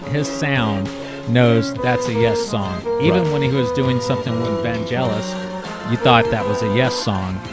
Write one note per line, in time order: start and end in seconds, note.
0.00 1.40 C#3
1.40 1.75 C#4
1.75 2.10 B3
2.12 2.46 A#3
2.46 2.81 G#3
2.83 3.53 A#3
3.53 4.23 B3
4.26 4.94 E3
4.94 5.64 F#3
5.64 5.99 G#3
5.99 6.34 A#3
6.36 7.02 B3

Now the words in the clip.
his sound knows that's a Yes song. Even Right. when he was doing something with Vangelis, you thought that was a Yes song,